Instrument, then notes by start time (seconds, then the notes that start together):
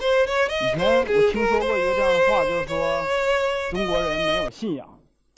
violin
0.00 C5
0.27 C#5
0.49 D#5
0.78 C5
1.07 G#4
1.34 A#4
1.60 C5
2.68 C#5
3.74 D#5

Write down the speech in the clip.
以前我听说过一个这样的话，就是说中国人没有信仰。